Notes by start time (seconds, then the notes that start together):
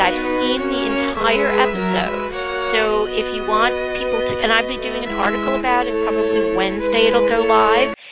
0.00 B3 D#4 F#4 B4
0.57 A#3 C#4 C#5
1.14 G#3 G#4 B4 E5
1.73 F#3 F#4 A#4
2.02 G#3 B4
2.30 A#3 C#5 F#5
2.86 B3 B4 D#5
4.76 A3
5.04 G#3 E4 E5
5.63 A3 A4 C#5
6.77 G#3 B4
7.34 A3 A4 C#5